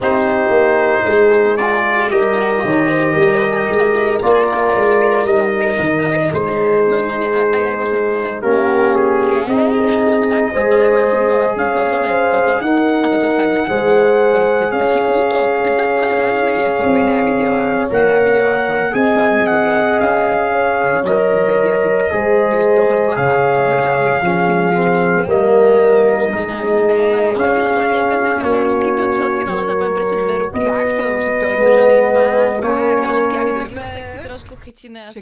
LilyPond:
<<
  \new Staff \with { instrumentName = "trumpet" } { \time 4/4 \tempo 4 = 57 c''4. d''8 dis''2 | d''4 dis''4 c''2 | ais'8 gis'8 dis''2 f''4 | fis''2 f''2~ |
f''4 fis''4 gis''8 fis''8 f''4 | dis''2 f''2 | dis''2 f''4 cis''4~ | cis''4 dis''2 cis''4 | }
  \new Staff \with { instrumentName = "horn" } { \time 4/4 g'4 gis'4 ais'8 cis''16 c''16 ais'4~ | ais'2 gis'2 | g'4 gis'4 c''4 cis''8 c''8 | ais'4 c''4 cis''2~ |
cis''2 dis''4. cis''8~ | cis''4 c''4 cis''4 gis'4 | ais'4 gis'2 fis'4 | ais'4 b'2 ais'4 | }
  \new Staff \with { instrumentName = "trombone" } { \time 4/4 dis'4. f'8 g'2 | f'4 dis'2. | cis'4 dis'4 gis'2 | dis'4 gis'2.~ |
gis'4 ais'4 gis'2 | ais'4 gis'2 cis'8 c'8 | ais4 dis'4 cis'2 | fis'2 b4 cis'4 | }
  \new Staff \with { instrumentName = "tuba" } { \time 4/4 c'8 ais8 gis4 g8 dis8 g8 gis8 | ais8 gis8 g8 dis8 gis2 | ais4 c'4 gis4 cis'4 | dis'4 gis4 cis'2 |
c'4 ais4 c'4 cis'4 | fis4 gis4 cis4 f4 | g4 gis4 cis'4 ais4 | fis4 b4 gis4 ais4 | }
>>